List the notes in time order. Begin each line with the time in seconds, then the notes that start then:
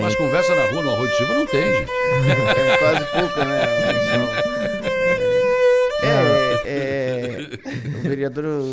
0.00 C5
0.72 D5
1.46 C5
1.87 B4
2.21 C5
2.96 D5
4.82 C5
5.18 B4
5.90 D5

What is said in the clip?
Mas conversa na rua, no Arroio de Silva, não tem, gente. É quase pouca, né? É, é, é, o, vereador,